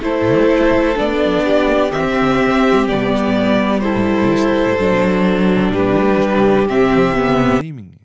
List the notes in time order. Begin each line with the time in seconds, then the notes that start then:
0.00 A3 E4 A4 C5
0.95 B3 D4 D5
1.43 G4
1.91 C4 E5
2.87 G3 B3 D5
3.80 E4 A4 C5
4.77 F#3 D4
5.72 G3 G4 B4
6.68 C3 C4 E5
7.15 B3